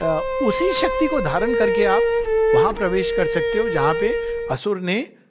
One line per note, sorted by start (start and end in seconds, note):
0.00 1.36 C5
1.36 2.25 A#4
2.25 2.70 A4
2.75 4.55 A#4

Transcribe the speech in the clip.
उसी शक्ति को धारण करके आप वहाँ प्रवेश कर सकते हो, जहाँ पे असुर ने